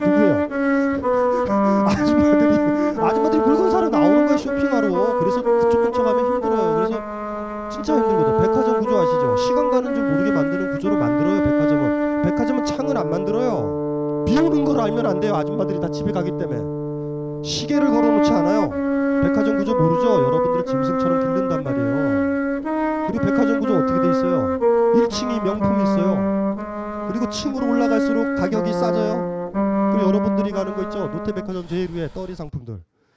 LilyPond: \new Staff \with { instrumentName = "bassoon" } { \time 4/4 \tempo 4 = 61 d'8 cis'8 b8 g8 d'4 a4 | d'8 cis'8 b8 ais8 b8 a8 gis4 | a4 b4 cis'4 d'4~ | d'4 d2.~ |
d2 d'4 cis'4 | b4 c'4 cis'4 dis'8 cis'8 | c'4 ais8 gis8 g4 gis4 | cis'4 f4 g4 gis4 | }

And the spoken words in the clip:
누구예요? 아줌마들이 아줌마들이 물건 사러 나오는 거예요 쇼핑하러. 그래서 그쪽 근처 가면 힘들어요. 그래서 진짜 힘들거든. 백화점 구조 아시죠? 시간 가는 줄 모르게 만드는 구조로 만들어요. 백화점은. 백화점은 창을 안 만들어요. 비 오는 걸 알면 안 돼요. 아줌마들이 다 집에 가기 때문에. 시계를 걸어놓지 않아요. 백화점 구조 모르죠? 여러분들을 짐승처럼 기른단 말이에요. 그리고 백화점 구조 어떻게 돼 있어요? 1층이 명품이 있어요. 그리고 층으로 올라갈수록 가격이 싸져요. 그리고 여러분들이 가는 거 있죠. 롯데백화점 제일 위에 떨이 상품들.